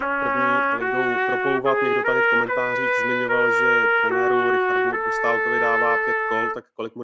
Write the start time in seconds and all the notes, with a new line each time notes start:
0.00 C#4
0.80 F#4
1.64 G#4
2.04 A#4
2.47 B4
3.29 A#4
4.11 F#4
4.92 A4